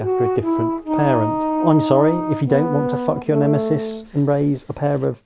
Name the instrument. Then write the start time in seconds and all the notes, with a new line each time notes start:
saxophone
0.00 F#4
0.39 E4
0.82 D#4
2.43 B3
3.23 A3